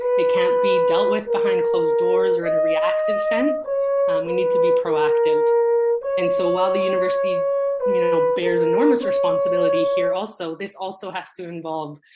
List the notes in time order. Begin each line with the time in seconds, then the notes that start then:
0.00 B4
1.26 A#4
2.43 D#5
3.64 C#5
4.25 B4
4.84 A#4
6.01 C#5
7.79 B4
8.42 A#4
9.01 C#5